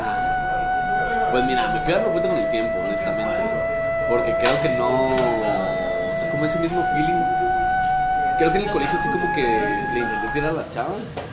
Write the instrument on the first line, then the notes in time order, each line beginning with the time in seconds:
flute
0.00 F#5
1.94 E5
6.68 F#5
8.62 G#5